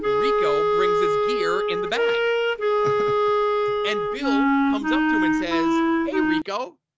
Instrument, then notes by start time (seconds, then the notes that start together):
clarinet
0.00 G#4
1.94 A#4
2.58 G#4
4.18 C#4
4.80 D#4
5.47 E4
6.09 D#4